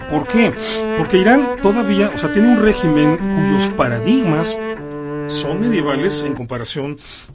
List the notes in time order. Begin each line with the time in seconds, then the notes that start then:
0.00 C4
0.25 B3
0.55 A3
1.05 B3
1.58 C#4
2.12 D4
2.65 B3
3.19 G3
3.70 A3
4.77 D3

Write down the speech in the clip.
¿Por qué? Porque Irán todavía, o sea, tiene un régimen cuyos paradigmas son medievales en comparación